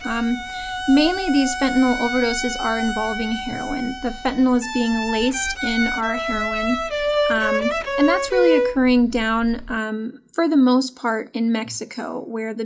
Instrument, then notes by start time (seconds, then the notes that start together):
violin
0.00 F#5
4.61 A5
5.33 G5
5.56 F#5
6.02 E5
6.90 D5
7.40 C#5
7.62 D5
7.71 E5
7.85 C#5
8.30 B4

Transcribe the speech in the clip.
Um, mainly, these fentanyl overdoses are involving heroin. The fentanyl is being laced in our heroin. Um, and that's really occurring down, um, for the most part, in Mexico, where the